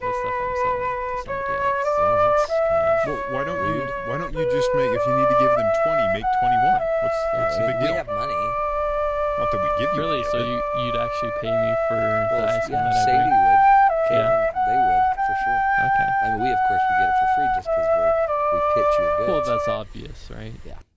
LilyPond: \new Staff \with { instrumentName = "flute" } { \time 4/4 \tempo 4 = 97 b'2 cis''4 d''4 | e''4 cis''2 b'4 | d''4 e''4 fis''4 e''4~ | e''4 d''2.~ |
d''2~ d''8 e''4.~ | e''8 fis''4 g''4 e''4 fis''8~ | fis''8 g''2 fis''4.~ | fis''8 e''4 d''2~ d''8 | }